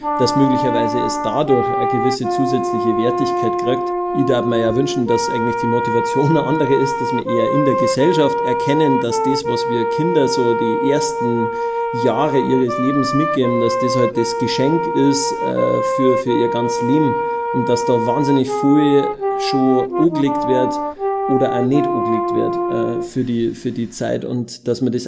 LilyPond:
\new Staff \with { instrumentName = "saxophone" } { \time 4/4 \tempo 4 = 83 d'2 g'4 f'4~ | f'2. ais'4~ | ais'2 c''4 ais'4~ | ais'8 a'8 ais'2.~ |
ais'4. d''4 c''4 ais'8~ | ais'4. c''4 ais'4.~ | ais'4. gis'4 g'4 f'16 dis'16 | d'4 g'4 f'2 | }